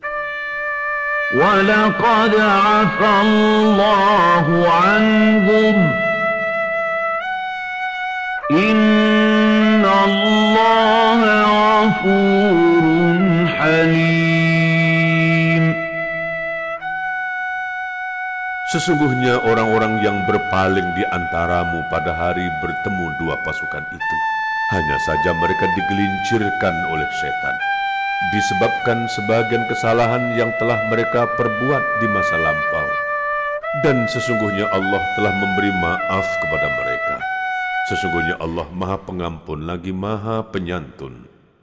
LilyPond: \new Staff \with { instrumentName = "trumpet" } { \time 4/4 \tempo 4 = 50 d''2 cis''4 d''4 | e''2 fis''4 d''4 | e''4 fis''2 e''4~ | e''2 fis''2~ |
fis''1 | a''4. g''8 fis''4 g''4 | fis''4 e''4 d''2 | e''4 fis''4 e''4 fis''4 | }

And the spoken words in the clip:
ولقد عفى الله عنهم إن الله غفور حليم Sesungguhnya orang-orang yang berpaling di antaramu pada hari bertemu dua pasukan itu, hanya saja mereka digelincirkan oleh setan. Disebabkan sebagian kesalahan yang telah mereka perbuat di masa lampau. Dan sesungguhnya Allah telah memberi maaf kepada mereka. Sesungguhnya Allah Maha Pengampun lagi Maha Penyantun.